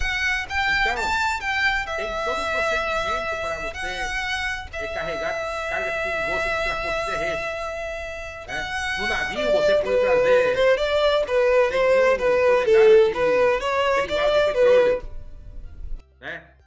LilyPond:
\new Staff \with { instrumentName = "violin" } { \time 4/4 \tempo 4 = 128 fis''4 g''4 a''4 g''4 | e''1 | fis''2 e''2~ | e''1~ |
e''2 fis''2 | d''4 b'4. c''8 d''4 | b'4 c''4 b'4 a'4 | b'4 cis''4 d''4 b'4 | }